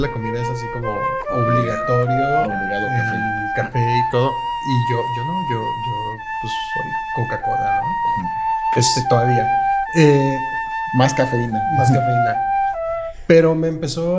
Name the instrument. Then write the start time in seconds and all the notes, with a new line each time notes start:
flute
0.01 A#4
0.81 C5
1.24 D5
1.63 D#5
2.05 F5
2.47 G5
3.72 A5
4.12 A#5
6.17 A5
7.41 G5
7.81 A#5
8.22 A5
9.03 G5
9.85 A5
11.51 G5
11.91 F5
12.32 G5
12.73 E5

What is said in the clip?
la comida es así como obligatorio Obligado café. café. y todo. Y yo, yo no, yo, yo pues soy Coca-Cola, ¿no? Este todavía. Eh, Más cafeína. más cafeína. Pero me empezó